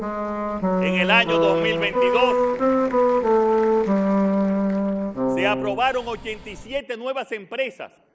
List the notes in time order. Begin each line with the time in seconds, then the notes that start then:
0.00 G#3
0.61 F#3
1.24 E3
1.92 B3
2.58 C4
2.89 B3
3.21 A3
3.85 G3
5.13 C3